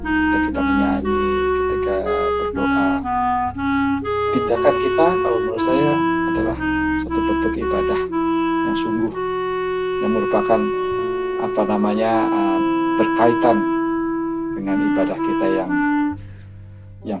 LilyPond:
\new Staff \with { instrumentName = "clarinet" } { \time 4/4 \tempo 4 = 119 dis'4 cis'4 fis'2 | gis'4 cis'4 b4 cis'4 | gis'4 fis'2 e'4~ | e'4 dis'4 e'4 fis'4 |
e'2 fis'2~ | fis'1 | e'1~ | e'4 d'4 e'4 d'4 | }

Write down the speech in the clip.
ketika kita menyanyi, ketika berdoa. Tindakan kita kalau menurut saya adalah satu bentuk ibadah yang sungguh, yang merupakan apa namanya uh, berkaitan dengan ibadah kita yang yang